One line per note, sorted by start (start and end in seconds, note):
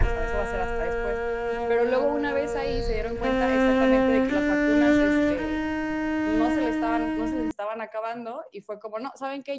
0.02 3.22 A#3
3.22 4.29 C4
4.29 5.36 D4
5.37 7.51 D#4